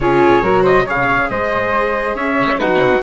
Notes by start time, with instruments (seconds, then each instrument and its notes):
0.00 bassoon C#4, viola F4, flute G#4, trumpet C#5
0.42 bassoon F#3, viola F#4, flute A#4
0.62 flute C5, trumpet D#5
0.85 bassoon C#3, viola G#4, flute C#5, trumpet F5
1.30 bassoon G#3, flute C5, trumpet D#5
2.14 bassoon C#4, flute C#5, trumpet E5
2.58 bassoon D#4, viola F#4, flute B4, trumpet F#5